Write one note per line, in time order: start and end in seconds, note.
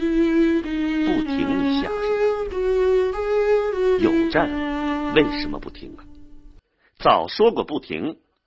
0.00 0.62 E4
0.64 1.25 D#4
1.25 1.85 C#4
1.85 2.47 G#4
2.51 3.13 F#4
3.13 3.72 G#4
3.72 4.00 F#4
4.00 4.31 E4
4.36 5.59 D4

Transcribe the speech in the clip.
不停，你下什么？有站为什么不停啊？早说过不停，